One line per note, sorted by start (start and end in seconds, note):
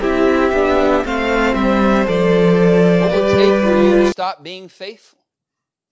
0.00 0.52 C4
0.00 0.53 E4
0.00 1.03 G4
0.00 1.06 E5
0.52 1.03 B3
0.52 1.04 D4
1.04 1.54 A3
1.04 2.05 C4
1.04 3.10 C5
1.04 1.54 F5
1.54 2.06 G3
1.54 2.06 E5
2.05 3.11 F3
2.05 3.08 A4
2.05 4.12 D5
3.10 4.12 G3
3.10 3.62 G4
3.10 4.12 B4
3.64 4.12 F4